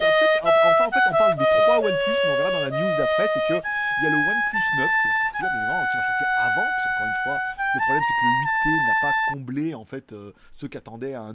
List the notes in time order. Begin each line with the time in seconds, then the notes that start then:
0.00 D#5
0.44 E5
0.91 F#5
1.12 E5
1.36 D#5
1.80 C#5
2.70 D#5
3.63 G#5
4.52 A5
5.32 G#5
5.41 F#5
7.56 G5
7.78 A5
7.99 A#5
8.44 A5